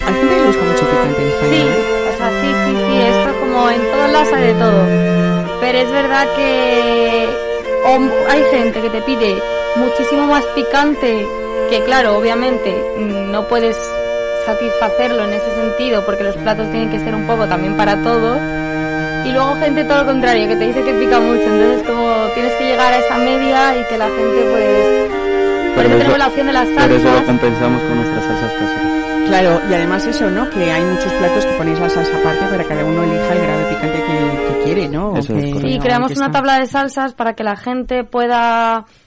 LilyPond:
<<
  \new Staff \with { instrumentName = "violin" } { \time 4/4 \tempo 4 = 55 e''4 f''4 e''8 d''8 c''4 | dis''4 d''2 c''4 | d''2 c''2 | d''2. g''4~ |
g''1 | f''2 dis''4 f''4 | g''1 | gis''4 g''4 f''2 | }
  \new Staff \with { instrumentName = "violin" } { \time 4/4 c''2~ c''8 ais'8 a'4~ | a'4 ais'2 c''4 | ais'2 c''2 | ais'1~ |
ais'2. dis''4 | d''2 c''4 ais'4~ | ais'1 | c''4 g'4 c''4 ais'8 gis'8 | }
  \new Staff \with { instrumentName = "viola" } { \time 4/4 g'4 a'4 g'4. f'8~ | f'1~ | f'1~ | f'2. dis'4~ |
dis'2~ dis'8 f'8 g'8 gis'8 | ais'2 g'8 gis'8 g'8 f'8 | dis'1~ | dis'2. d'4 | }
  \new Staff \with { instrumentName = "cello" } { \time 4/4 c'8 b8 a4 g4 a4 | f4 ais2 a4 | ais2 a2 | ais2. dis4~ |
dis2. dis'4 | ais2 c'4 d'4 | dis'4 dis4 dis'4 d'4 | c'4 ais4 gis4 ais4 | }
>>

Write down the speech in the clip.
Hay gente que le gusta mucho el picante en España, sí, ¿eh? o sea, sí, sí, sí, esto es como en todos lados hay de todo. Pero es verdad que hay gente que te pide muchísimo más picante, que claro, obviamente mm, no puedes satisfacerlo en ese sentido porque los platos tienen que ser un poco también para todos. Y luego gente todo lo contrario, que te dice que pica mucho. Entonces como tienes que llegar a esa media y que la gente pues por eso, tenemos la opción de las salsas. Por eso lo compensamos con nuestras salsas caseras. Claro, y además eso, ¿no? Que hay muchos platos que ponéis la salsa aparte para que cada uno elija el grado de picante que, quiere, ¿no? sí, creamos una tabla de salsas para que la gente pueda,